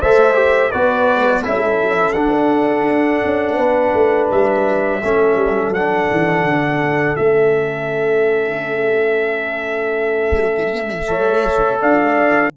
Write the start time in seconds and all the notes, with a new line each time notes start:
0.00 A3 A4 C5 E5
0.34 G4
0.71 B3 F#4 B4 D5
1.43 C#4 E4 A4 E5
2.12 D4 F#5
3.24 C#4
3.57 B3 B4
3.93 A3
4.31 G3 E5
5.01 A3 C#4 A4
5.36 G3
5.69 F#3 F#5
5.75 D4
6.10 E3
6.43 D3
7.15 A3 C#4 E5
11.07 A4 C#5
11.80 D4 D5 F5